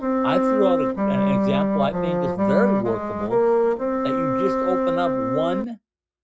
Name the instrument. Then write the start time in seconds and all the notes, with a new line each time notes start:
bassoon
0.00 C4
0.95 G3
1.91 F3
2.36 G3
2.83 G#3
3.29 A#3
3.78 C4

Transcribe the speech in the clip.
I threw out a, an example I think is very workable that you just open up one